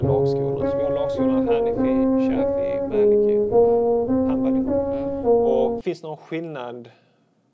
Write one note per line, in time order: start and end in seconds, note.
0.01 0.59 C#3
0.60 1.17 C#4
1.17 1.46 C4
1.46 1.75 A#3
1.76 2.35 C4
2.35 2.90 C#4
2.90 3.48 G#3
3.51 4.07 A#3
4.07 4.65 C4
4.67 5.23 C#4
5.23 5.81 A#3